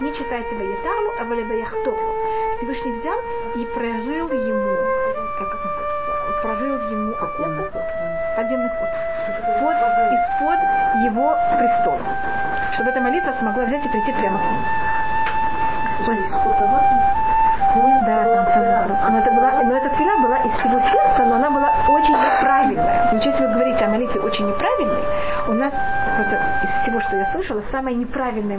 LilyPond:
\new Staff \with { instrumentName = "flute" } { \time 4/4 \tempo 4 = 70 ais'2 a'4 ais'4~ | ais'4 c''4 d''2~ | d''4 e''2 f''4 | g''4 f''4 g''2 |
a''2. g''4 | a''8 g''8 f''4 g''4 a''4 | g''4 a''4 g''8 f''8 e''4 | d''2 g''2 | }